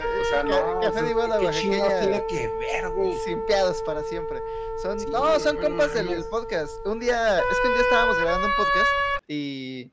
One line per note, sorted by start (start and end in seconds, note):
0.00 0.42 A#4
0.42 7.35 A4
7.37 8.27 B4
8.27 9.19 C#5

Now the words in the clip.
O sea, no. café o de sea, iguana ¿Qué chingados tiene que ver, güey? Simpiados para siempre. Son, Sí, no, son compas del podcast. Un día, es que un día estábamos grabando un podcast y